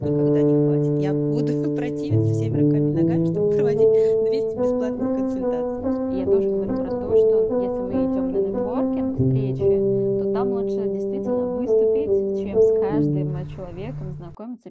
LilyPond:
\new Staff \with { instrumentName = "tuba" } { \time 4/4 \tempo 4 = 144 d1~ | d4 a,4 d4 e4 | gis4 a2 b4 | c'4 b4 c'4 g4 |
c'8 b8 a4 b4 c'4 | g8 b8 c'4 c4 g4~ | g2. b4 | a4 g4 a4 d4 | }